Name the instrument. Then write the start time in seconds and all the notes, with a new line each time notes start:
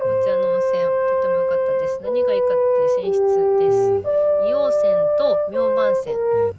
horn
0.00 C5
2.03 B4
3.02 G4
4.04 D5
5.53 C5
6.05 A#4